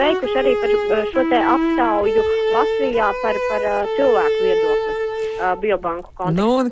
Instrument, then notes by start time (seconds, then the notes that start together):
violin
0.00 F#4
0.23 G#4
1.13 E4
2.03 A4
2.93 B4
3.82 A4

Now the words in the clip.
veikuši arī par šo te aptauju Latvijā par, par uh, cilvēku viedokli uh, biobanku kontekstā. Nu,